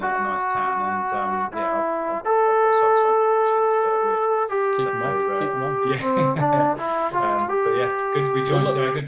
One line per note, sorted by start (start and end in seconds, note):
0.01 1.51 F#4
1.52 2.24 E4
2.24 4.49 A4
4.49 5.99 G4
5.99 6.37 C4
6.39 6.77 D4
6.77 7.13 E4
7.13 7.48 F4
7.48 8.98 G4